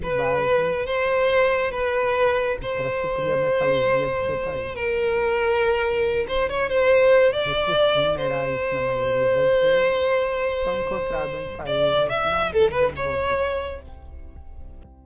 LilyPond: \new Staff \with { instrumentName = "violin" } { \time 4/4 \tempo 4 = 139 b'2 c''2 | b'2 c''2~ | c''2. ais'4~ | ais'2~ ais'8 c''8 cis''8 c''8~ |
c''4 d''2 c''4~ | c''1~ | c''2. d''4 | e''4 a'8 b'8 cis''2 | }